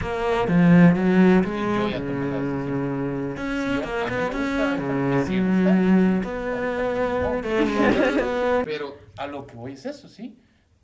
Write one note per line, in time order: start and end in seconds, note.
0.01 0.47 A#3
0.47 0.95 F3
0.95 1.43 F#3
1.44 1.92 G#3
1.93 3.36 C#3
3.36 3.83 C#4
3.83 4.07 A#3
4.08 4.32 B3
4.32 4.78 C#4
4.78 5.26 C#3
5.26 6.22 F#3
6.23 7.43 B3
7.43 7.66 A3
7.66 7.90 G#3
7.96 8.19 C#4
8.19 8.64 B3